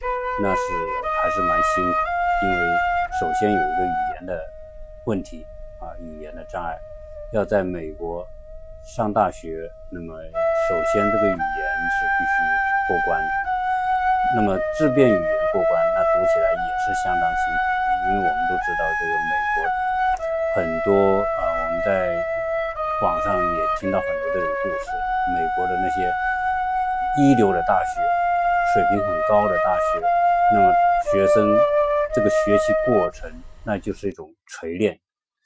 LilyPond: \new Staff \with { instrumentName = "flute" } { \time 4/4 \tempo 4 = 58 b'4 dis''4 f''4 fis''4 | dis''1~ | dis''2 e''4 g''4~ | g''4 fis''4 dis''4 e''4 |
fis''2 gis''4 fis''8 e''8~ | e''2 dis''4 cis''4 | fis''2. f''4 | dis''4 f''4 d''4 dis''4 | }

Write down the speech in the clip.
那是还是蛮辛苦的，因为首先有一个语言的问题。啊，语言的障碍，要在美国上大学，那么首先这个语言是必须过关的。那么自辩语言过关，那读起来也是相当辛苦，因为我们都知道这个美国很多啊，我们在网上也听到很多这种故事，美国的那些一流的大学，水平很高的大学，那么学生这个学习过程，那就是一种锤炼。